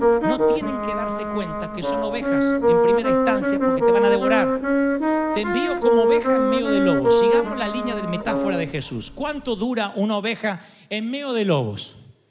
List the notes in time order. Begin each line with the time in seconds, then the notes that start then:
0.00 A#3
0.21 D#4
0.37 D#3
0.61 G#3
1.80 C#3
2.20 C#4
2.61 A#3
3.02 C4
3.40 C#4
3.59 C4
3.79 A#3
4.19 C4
4.61 C#4
5.00 D#4
5.43 F4
5.80 A#3
6.23 C4
6.62 C#4
7.03 A#3
7.43 G#3
8.25 C#3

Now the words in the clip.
No tienen que darse cuenta que son ovejas en primera instancia porque te van a devorar. Te envío como oveja en medio de lobos. Sigamos la línea de metáfora de Jesús. ¿Cuánto dura una oveja en medio de lobos?